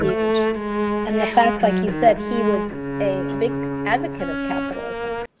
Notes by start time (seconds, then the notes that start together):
0.00 A3
0.54 G#3
1.09 A3
1.33 G#3
1.61 F#3
1.90 D#3
2.16 G#3
2.71 C#3
4.19 C#4
4.73 A#3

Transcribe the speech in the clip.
huge. And the fact, like you said, he was a big advocate of capitalism.